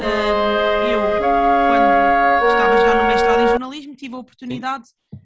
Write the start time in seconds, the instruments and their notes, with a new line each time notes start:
0.00 bassoon G#3, clarinet G#4, oboe C5, flute D#5
1.18 bassoon C#4, oboe C#5, flute F5
2.39 bassoon A#3, clarinet A#4, flute F#5